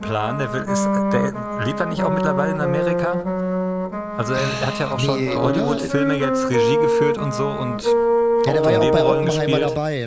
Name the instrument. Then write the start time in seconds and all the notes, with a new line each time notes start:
bassoon
0.00 G#3
0.65 G3
1.33 G#3
1.96 F#3
2.59 F3
3.24 F#3
3.91 G#3
5.24 C#3
5.87 C#4
6.18 C4
6.51 A#3
7.15 G#3
7.83 A#3
8.48 D#3